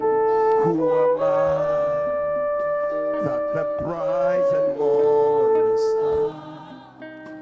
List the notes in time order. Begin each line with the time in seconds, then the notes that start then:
0.00 A4
0.78 B4
1.17 C#5
1.57 D5
3.97 C#5
4.75 A4